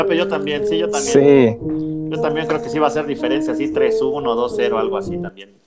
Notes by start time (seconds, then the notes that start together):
0.00 G3
0.56 G#3
1.05 A#3
1.61 D#3
2.14 A#3
3.19 D#4
3.73 A3
4.22 A#3
4.50 G#3
4.77 G3
5.06 F3